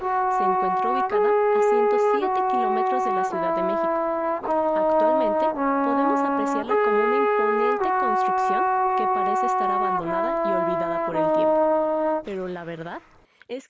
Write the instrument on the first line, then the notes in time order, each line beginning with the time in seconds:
trombone
0.00 F#4
1.10 G#4
2.21 F#4
3.31 E4
4.46 D#4
5.55 C#4
6.69 G#4
7.80 F#4
10.03 E4
11.13 D#4